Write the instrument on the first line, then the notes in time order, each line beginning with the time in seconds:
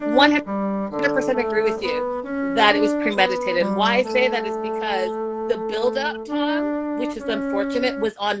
bassoon
0.00 D4
0.46 G3
0.90 D3
1.32 A3
1.82 B3
2.23 C#4
2.69 D4
3.14 B3
3.59 G3
4.02 A3
6.26 D4
7.18 C#4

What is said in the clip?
100% agree with you that it was premeditated. And why I say that is because the buildup, Tom, which is unfortunate, was on